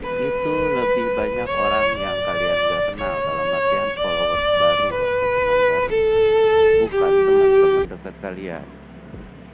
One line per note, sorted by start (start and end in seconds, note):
0.02 1.46 B4
1.46 1.95 C#5
1.95 2.93 D5
2.98 3.96 C#5
3.96 4.90 D5
4.90 5.88 B4
5.90 6.88 A4
6.91 7.85 G4